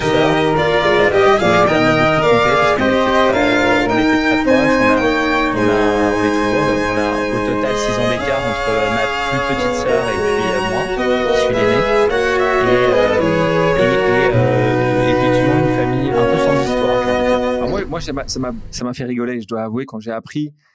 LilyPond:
<<
  \new Staff \with { instrumentName = "violin" } { \time 4/4 \tempo 4 = 108 dis''4 d''4 dis''8 f''8 g''4 | f''4 dis''4 f''4 g''4 | gis''4 g''4 gis''2~ | gis''4.~ gis''16 dis''4 f''4~ f''16~ |
f''4.~ f''16 ais''2 dis''16~ | dis''8. e''4 fis''8 e''8 dis''4 cis''16~ | cis''4.~ cis''16 b'2~ b'16~ | b'4 cis''4 dis''2 | }
  \new Staff \with { instrumentName = "flute" } { \time 4/4 ais'2 dis''8 d''8 dis''4 | d''4 c''4 ais'2 | c''4 cis''4 c''2~ | c''2~ c''8. cis''4~ cis''16~ |
cis''2.~ cis''8. b'16~ | b'4.~ b'16 cis''4. b'8.~ | b'8. ais'4 fis'2~ fis'16~ | fis'1 | }
  \new Staff \with { instrumentName = "cello" } { \time 4/4 g'4 f'4 g'8 gis'8 ais'4~ | ais'8 gis'8 g'4 f'4 dis'4~ | dis'1~ | dis'4.~ dis'16 gis'2~ gis'16~ |
gis'4.~ gis'16 fis'2~ fis'16~ | fis'8. gis'4 fis'4. gis'16 a'16 gis'16~ | gis'8. fis'4 dis'2~ dis'16~ | dis'4 cis'4 b2 | }
  \new Staff \with { instrumentName = "tuba" } { \time 4/4 dis4 ais8 gis8 g8 f8 dis4 | ais4 c'4 d'4 dis'4 | c'4 ais4 gis2~ | gis2~ gis8. cis'4~ cis'16~ |
cis'4~ cis'16 b8 ais8 gis8 fis4 b16~ | b16 ais8 gis4 ais4 b4 e16~ | e8. fis4 b,2~ b,16~ | b,4 ais4 b2 | }
>>